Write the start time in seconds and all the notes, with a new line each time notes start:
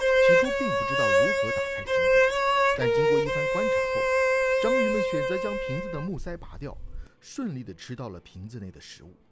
0.00 C5
0.44 C#5
1.86 C5
2.30 C#5
2.80 A#4
3.26 C5